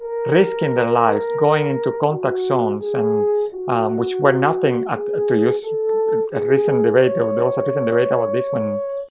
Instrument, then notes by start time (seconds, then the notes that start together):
horn
0.00 A#4
2.10 F#4
2.78 G#4
3.52 F#4
4.92 G#4
5.63 A4
6.30 G#4
6.99 C#5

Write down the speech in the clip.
risking their lives, going into contact zones, and um, which were nothing at, to use a recent debate. There was a recent debate about this when